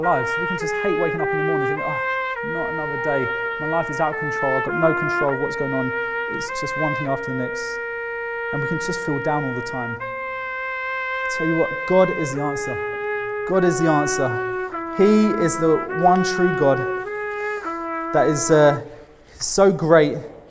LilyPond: \new Staff \with { instrumentName = "trumpet" } { \time 4/4 \tempo 4 = 102 ais'4 gis'4 g'4 c''4 | ais'2. a'4 | f'4 ais'2 c''4 | ais'1~ |
ais'4 c''2.~ | c''4 gis'2 fis'4~ | fis'4 e'2 fis'4~ | fis'4 gis'4 e'2 | }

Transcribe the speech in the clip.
lives. We can just hate waking up in the morning and think, oh, not another day. My life is out of control. I've got no control of what's going on. It's just one thing after the next. And we can just feel down all the time. I tell you what, God is the answer. God is the answer. He is the one true God that is uh, so great